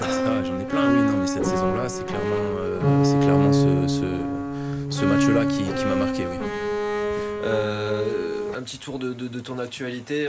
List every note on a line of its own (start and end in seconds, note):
0.00 0.69 C4
0.69 1.40 C#4
1.43 2.12 F#3
2.12 2.81 G#3
2.81 4.96 C#3
4.96 5.67 C#4
5.69 6.40 C4
6.40 8.54 G#3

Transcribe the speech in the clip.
ah, J'en ai plein, oui. Non, mais cette saison-là, c'est clairement, euh, c'est clairement ce, ce, ce match-là qui, qui m'a marqué, oui. Euh, un petit tour de, ton actualité.